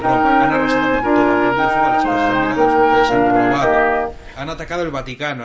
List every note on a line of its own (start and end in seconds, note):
0.00 1.01 D#4
0.00 0.23 D#4
0.00 0.51 A#4
0.00 0.50 G5
0.23 0.48 C#4
0.49 1.00 C4
0.49 1.02 C5
0.49 1.53 G#5
1.01 1.55 D4
1.01 1.52 F4
1.01 2.03 A#4
1.56 3.08 D#4
1.56 2.04 D#4
1.56 2.06 G5
2.03 2.55 G#3
2.03 2.54 C5
2.03 2.32 F5
2.33 2.43 G5
2.43 2.56 G#5
2.55 3.06 A#3
2.55 3.33 A#4
2.55 3.08 G5
3.06 3.57 A#2
3.06 3.58 D4
3.06 3.59 F5
3.34 3.59 G#4
3.58 4.11 D#3
3.58 4.10 A#3
3.58 4.10 G4
3.58 4.11 D#5